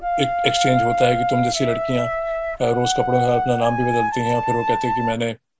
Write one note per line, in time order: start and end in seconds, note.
0.00 1.53 F5
1.53 2.56 E5
2.58 3.61 F#5
3.61 4.11 G#5
4.11 5.14 A5